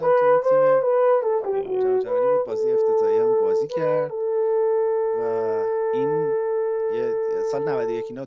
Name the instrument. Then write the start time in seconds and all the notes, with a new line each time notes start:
horn
0.01 B4
0.42 C5
0.82 B4
1.22 A4
1.44 G4
1.66 F#4
2.06 B4
2.48 A4
3.69 B4
4.09 A4